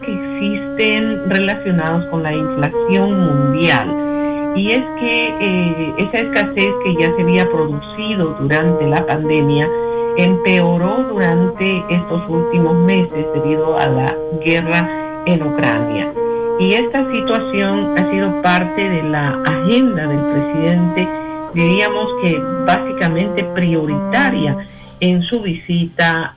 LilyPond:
\new Staff \with { instrumentName = "bassoon" } { \time 4/4 \tempo 4 = 78 cis'2. c'8 ais8 | c'4 d'4 dis'2 | cis'8 b8 ais4 gis4 dis4 | ais2 c'8 ais8 gis4 |
ais4 dis2 dis'4 | d'4 ais4 c'4 d'4 | dis'4 c'4 d'4 dis'4 | b4 c'4 f4 g4 | }